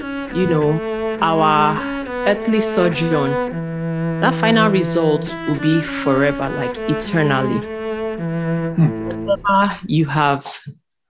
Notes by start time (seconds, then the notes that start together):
0.00 C#4
0.31 B3
0.64 A3
1.19 G#3
1.77 C#4
2.06 B3
2.34 A3
2.93 B3
3.51 E3
5.28 E4
5.57 D4
5.85 C#4
6.46 B3
6.75 A3
7.05 G#3
7.63 A3
8.18 E3
8.76 A2